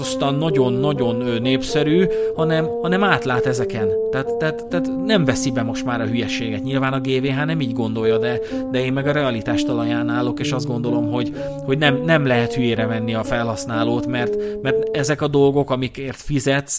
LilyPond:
\new Staff \with { instrumentName = "tuba" } { \time 4/4 \tempo 4 = 127 c'4 g4 b4 c'8 ais8 | a4 ais2 a8 g8 | a4 ais4 c'2~ | c'1~ |
c'4 a4 c'4 cis'4 | d'2 d4 d'4 | cis'4 b4 ais4 b4 | cis'4 d'4 gis4 a4 | }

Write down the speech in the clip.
aztán nagyon-nagyon népszerű, hanem, hanem átlát ezeken. Tehát, tehát, tehát nem veszi be most már a hülyeséget. Nyilván a GVH nem így gondolja, de, de én meg a realitást talaján állok, és és azt gondolom, hogy, hogy nem, nem lehet hülyére venni a felhasználót, mert, mert ezek a dolgok, amikért fizetsz,